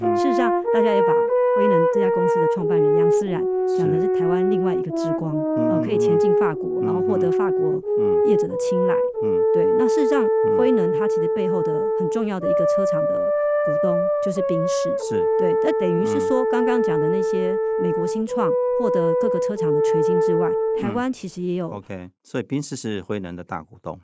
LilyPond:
\new Staff \with { instrumentName = "horn" } { \time 4/4 \tempo 4 = 92 f'4 ais'4 b'4 ais'4 | gis'4 fis'2~ fis'8 e'8 | dis'4 gis'4 fis'2 | gis'4 b'4 a'2~ |
a'2. d''4~ | d''2 cis''4 a'4~ | a'1 | b'2 a'2 | }